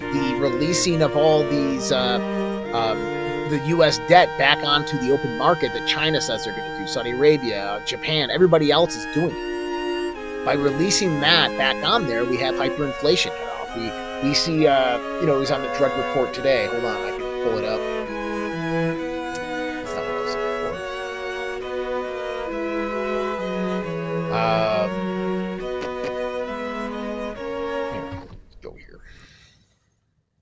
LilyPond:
<<
  \new Staff \with { instrumentName = "violin" } { \time 4/4 \tempo 4 = 68 ais'8 c''8 d''4 dis''4 f''4 | g''1~ | g''2 gis''8 ais''4 gis''8~ | gis''2~ gis''8 fis''4.~ |
fis''8 f''8 dis''8 f''4 fis''4 dis''8~ | dis''8 gis''4 fis''4 e''4 fis''8~ | fis''8 dis''4 e''4 dis''8 cis''4~ | cis''4 dis''4 e''8 dis''8 cis''4 | }
  \new Staff \with { instrumentName = "violin" } { \time 4/4 f'4 ais'2.~ | ais'1~ | ais'2.~ ais'8 gis'8~ | gis'8 c''4 cis''2 dis''8~ |
dis''8 cis''2. b'8~ | b'2~ b'8 cis''4.~ | cis''8 b'2.~ b'8 | ais'4 b'2 ais'4 | }
  \new Staff \with { instrumentName = "viola" } { \time 4/4 d'8 dis'8 f'4 g'4 f'4 | dis'1~ | dis'2~ dis'8 f'4 dis'8~ | dis'4. f'4 ais'4 gis'8~ |
gis'2~ gis'8 fis'4.~ | fis'8 e'4. dis'8 gis'4 fis'8~ | fis'4. e'8 fis'8 gis'4. | fis'2 b4 cis'4 | }
  \new Staff \with { instrumentName = "cello" } { \time 4/4 ais,4 ais8 a8 g4 d4 | dis1~ | dis4. dis'4 d'4 c'8~ | c'8 gis4 cis'8 c'8 ais4 c'8~ |
c'8 cis'4 b4 ais4 b8 | a8 gis8 e8 b2 ais8~ | ais8 b8 ais8 gis4 fis8 e4 | fis4 b4 gis4 ais4 | }
>>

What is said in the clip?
the releasing of all these, uh, um, the U.S. debt back onto the open market that China says they're going to do, Saudi Arabia, Japan, everybody else is doing it by releasing that back on there, we have hyperinflation head off. We we see uh, you know, it was on the Drudge report today. Hold on, I can pull it up. That's not what I was looking for. Um here, go here.